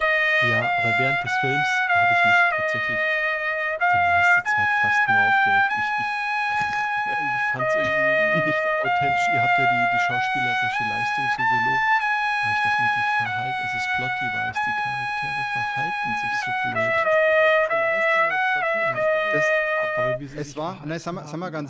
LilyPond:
\new Staff \with { instrumentName = "trumpet" } { \time 4/4 \tempo 4 = 95 dis''4 f''4 fis''4 f''4 | dis''2 f''4 gis''4 | g''4 gis''2. | dis''2 f''2 |
fis''4 gis''4 a''4 gis''4~ | gis''4 fis''2 gis''4~ | gis''2 fis''8 e''8 dis''4 | e''4 fis''8 e''8 dis''2 | }